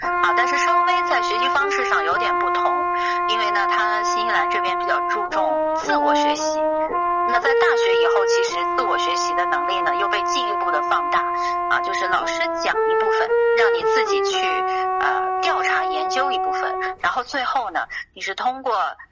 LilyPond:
\new Staff \with { instrumentName = "trombone" } { \time 4/4 \tempo 4 = 113 f'2. g'4 | f'1~ | f'2 dis'4 d'4 | dis'4 f'4 ais'2 |
f'1~ | f'2. e'4 | a'4 ais'4 a'8 g'8 fis'4~ | fis'1 | }